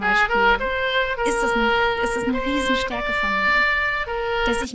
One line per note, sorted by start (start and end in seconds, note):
0.01 0.29 G#4
0.29 0.58 A#4
0.59 1.17 C5
1.17 2.33 A#4
2.33 2.90 C5
2.90 4.06 D5
4.06 4.65 A#4